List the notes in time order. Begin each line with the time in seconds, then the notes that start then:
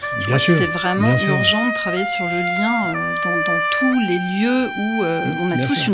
0.01 D5
0.99 D#5
1.96 F5
2.94 D5
3.92 G5